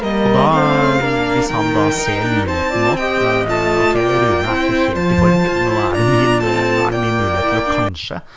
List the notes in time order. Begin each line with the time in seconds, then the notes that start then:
0.00 G3 A#3 A#4 D#5
0.49 A3 C4 C5 F5
1.01 A#3 D4 A#4
1.47 D#3 D#4 G5
1.98 D#4
2.22 D4
2.46 C4 C5 A5
2.69 F4 D5
2.96 G4 D#5 G5
3.47 A3 F4 A5
3.93 A#3 D5 G5
4.45 C4 E4 C5
4.92 F3 F4 A5
5.47 F4
5.67 E4
5.92 D4 D5 A#5
6.40 C4 A4 A5
6.88 A#3 D5 G5
7.41 E4
7.65 D4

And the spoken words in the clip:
Og da, hvis han da ser muligheten nå eh, Ok, Rune er ikke helt i form. Nå er det min, eh, nå er det min mulighet til å kanskje,